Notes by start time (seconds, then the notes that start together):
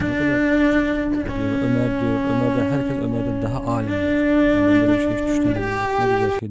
0.00 D4
1.28 C#4
3.88 D4
5.55 G4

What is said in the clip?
ne kadar e diyor Ömer diyor. Ömer'den herkes Ömer'den daha alim diyor. Yani ben böyle bir şey hiç düşünemedim. Bak ne güzel şey